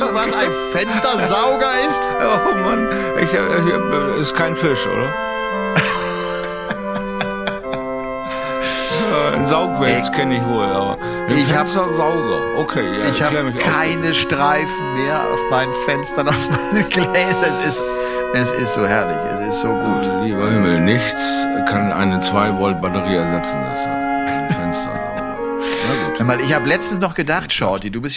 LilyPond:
<<
  \new Staff \with { instrumentName = "flute" } { \time 4/4 \tempo 4 = 71 e''4 f''4 g''8 f''8 e''4 | d''4 e''2 d''4~ | d''4 e''2 f''4 | g''4 gis''2.~ |
gis''4 ais''2 gis''4 | fis''4 dis''4 f''4 fis''4 | dis''4 f''4 fis''4 dis''4 | f''4 dis''4 cis''2 | }
  \new Staff \with { instrumentName = "oboe" } { \time 4/4 c''2 d''4. c''8 | b'4 c''2. | b'4 c''2. | ais'4 gis'4 cis''4 dis''4 |
cis''2.~ cis''8 b'8 | ais'4 b'2 ais'4 | gis'2 ais'4 gis'4~ | gis'2~ gis'8 g'8 gis'4 | }
  \new Staff \with { instrumentName = "clarinet" } { \time 4/4 g'4 a'4 g'2~ | g'2 a'2 | g'2. c'4~ | c'4 f'2 dis'4 |
f'4 fis'2 f'4 | fis'2 gis'4 cis'4 | dis'4 cis'2 c'4 | cis'4 c'8 ais16 c'16 cis'8 dis'8 f'4 | }
  \new Staff \with { instrumentName = "bassoon" } { \time 4/4 c'4 a4 b4 c'4 | g4 c'8 b8 a8 g8 f4 | g4 c4 c'8 ais8 a8 g8 | f8 e8 f4 ais4 c'4 |
cis'4 fis8 gis8 ais8 b8 cis'4 | fis4 b4 gis4 ais4 | c'4 cis'4 fis4 gis4 | cis4 gis4 ais4 gis4 | }
>>